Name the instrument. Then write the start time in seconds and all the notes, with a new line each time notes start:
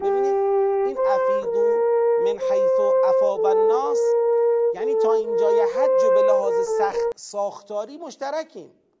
horn
0.00 G4
0.95 C5
1.43 A#4
2.39 C5
3.34 A4
3.81 A#4
4.76 A4
5.24 A#4
5.71 C5
6.42 A#4
6.66 A4
6.92 A#4